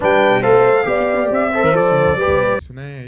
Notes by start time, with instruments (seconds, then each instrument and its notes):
0.00 tuba G3, trombone D4, horn B4, trumpet G5
0.41 tuba A3, trombone A4, horn C5, trumpet F5
0.84 tuba B3, trombone G4, horn D5
1.30 tuba C4, trumpet E5
1.53 trombone A4, horn C5
1.63 trombone A#4
1.73 tuba F3, trombone A4, trumpet D5
2.16 tuba G3, trombone G4, horn B4